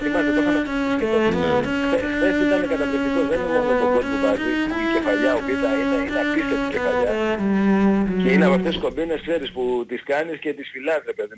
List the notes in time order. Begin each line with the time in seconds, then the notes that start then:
0.00 D4
0.66 C#4
0.99 A3
1.33 B3
1.64 C#4
2.00 D4
2.64 C#4
3.35 B3
4.02 C#4
4.37 D#4
4.69 E4
5.03 D4
5.39 C#4
6.08 D4
6.39 C#4
6.75 B3
7.07 A3
7.38 G3
8.06 F#3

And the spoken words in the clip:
Θυμάστε, το είχαμε συζητήσει και τότε. Ναι, ναι. Χθε, χθες ήταν καταπληκτικός. Δεν είναι μόνο τον γκολ που βάζει, που η κεφαλιά, ο Βίδα είναι, είναι απίστευτη κεφαλιά. Και είναι από αυτές τις κομπίνες, ξέρεις, που τις κάνεις και τις φυλάς, ρε παιδί